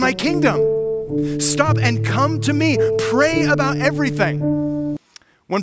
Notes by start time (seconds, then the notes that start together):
0.00 F#3
0.25 D3
0.52 A3
1.09 D3
1.66 A2
2.72 A3
3.32 D3
4.40 D4